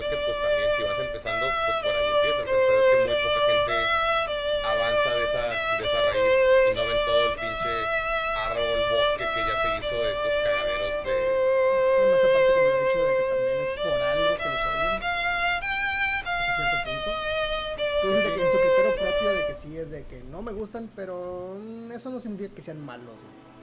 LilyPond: \new Staff \with { instrumentName = "violin" } { \time 4/4 \tempo 4 = 98 d''2 e''4 d''4 | c''4 d''4 e''4 d''4~ | d''4 e''8 d''8 c''4 d''4 | e''2 d''4 e''4 |
d''2 c''2~ | c''2~ c''8 d''4 e''8~ | e''8 f''4 g''4 f''4 dis''8~ | dis''4 d''4 c''4 d''4 | }